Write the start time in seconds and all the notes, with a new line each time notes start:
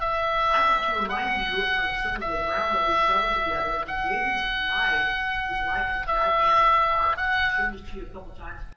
0.00 E5
1.09 F#5
2.20 E5
3.87 F#5
6.07 E5
7.16 F#5